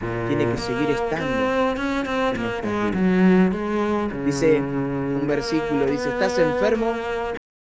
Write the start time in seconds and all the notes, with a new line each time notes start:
0.01 A#2
0.57 A#3
1.19 C4
1.76 C#4
2.05 C4
2.35 A#3
2.63 G#3
2.93 F#3
3.51 G#3
4.11 C#3
5.29 A#3
5.87 B3
6.75 A#3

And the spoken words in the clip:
tiene que seguir estando en nuestras vidas. Dice un versículo, dice, ¿estás enfermo?